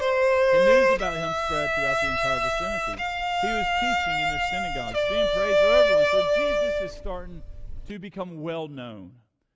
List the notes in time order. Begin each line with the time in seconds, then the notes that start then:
0.00 C5
0.99 E5
2.98 F5
4.93 D5